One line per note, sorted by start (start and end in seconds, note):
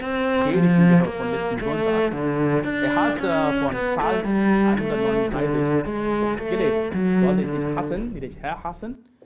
0.00 0.53 C4
0.53 1.05 F3
1.05 1.58 A#3
1.60 2.12 A3
2.12 2.64 D3
2.64 3.17 D4
3.18 3.71 C#4
3.72 3.98 B3
4.01 4.24 A3
4.24 4.77 G3
4.78 5.31 A3
5.32 5.85 D3
5.85 6.38 G#3
6.38 6.91 A3
6.93 7.42 F#3
7.42 7.95 D3